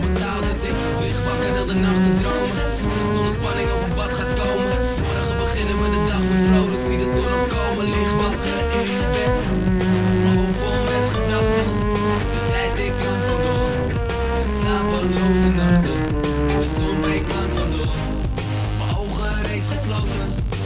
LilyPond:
\new Staff \with { instrumentName = "cello" } { \time 4/4 \tempo 4 = 108 fis8 gis8 ais4 b4 fis4 | b8 ais8 gis4 ais4 b4~ | b4 ais4 gis4 fis4 | b,4 b8 ais8 gis4 ais4 |
b4 fis2 b4 | a4 gis4 ais4 b4~ | b4 ais4 gis4 fis4 | f8 dis8 d4 dis4 ais,4 | }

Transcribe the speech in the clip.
mijn touw. Dus ik lig wakker heel de nacht te dromen. Zonder spanning over wat gaat komen. Morgen beginnen we de dag weer vrolijk, zie de zon opkomen. Lig wakker in bed, mijn hoofd vol met gedachten. De tijd ik langzaam door, slapeloze nachten. In de zon breekt langzaam door, mijn ogen reeds gesloten.